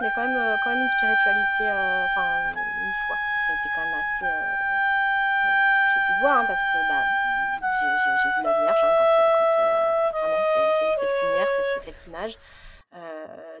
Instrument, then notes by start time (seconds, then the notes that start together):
clarinet
0.00 G5
2.54 G#5
4.21 G5
7.61 F#5
8.43 E5
10.12 D#5
10.96 C#5